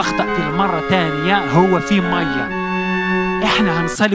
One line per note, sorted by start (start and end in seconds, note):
0.00 0.50 G#3
0.00 0.25 D#4
0.00 0.52 C5
0.00 0.26 G#5
0.25 1.97 G#4
0.25 0.51 F#5
0.50 1.96 C#4
0.50 3.47 C#5
0.50 1.99 F5
1.96 2.21 A3
1.96 2.48 C#4
1.96 2.49 F#5
2.27 2.46 G#3
2.46 3.45 F#3
2.46 3.95 F#4
2.46 3.47 A5
3.47 3.96 B3
3.47 3.96 B4
3.47 3.96 D5